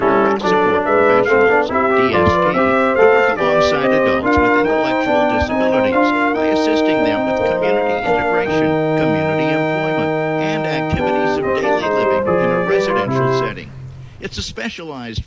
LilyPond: <<
  \new Staff \with { instrumentName = "trumpet" } { \time 4/4 \tempo 4 = 142 a'4 d''4 e''4 f''4 | e''4 d''4 e''4 f''4 | d''4 dis''4 f''4 g''4~ | g''4 gis''8 g''8 f''4 g''4~ |
g''2 f''2 | g''1~ | g''2. dis''8 d''8 | c''4 d''2 c''4 | }
  \new Staff \with { instrumentName = "horn" } { \time 4/4 e'4 a'4 b'4 a'4 | g'4 a'8 b'8 c''2 | d''4 c''4 ais'4. c''8 | d''4 c''4. ais'4.~ |
ais'4 c''2 ais'4~ | ais'1~ | ais'2 g'2 | c''2 b'4 g'4 | }
  \new Staff \with { instrumentName = "trombone" } { \time 4/4 cis'4 d'2 c'8 d'8 | e'8 g'8 f'4 g'4 a'4 | g'2 f'4 dis'4 | d'4 dis'4 f'4 dis'4~ |
dis'2. d'4 | dis'1~ | dis'2 d'4 c'8 d'8 | dis'4 gis'4 g'8 f'8 e'4 | }
  \new Staff \with { instrumentName = "tuba" } { \time 4/4 g4 fis4 gis4 a8 b8 | c'4 f4 c'4 a4 | b4 c'4 d'4 dis'4 | b4 c'4 d'4 dis'4~ |
dis'8 d'8 c'8 ais8 gis4 ais4 | dis1~ | dis2 b4 c'8 ais8 | gis8 g8 f4 g4 c4 | }
>>